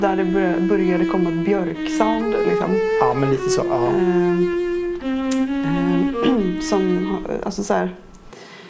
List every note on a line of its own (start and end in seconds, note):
0.00 1.74 E4
1.74 2.21 D#4
2.21 2.67 G#4
2.67 3.13 A4
3.13 3.36 G#4
3.38 3.60 F#4
3.60 5.00 F4
5.01 5.47 C4
5.47 6.13 C#4
6.13 6.36 A#3
6.39 7.32 D#4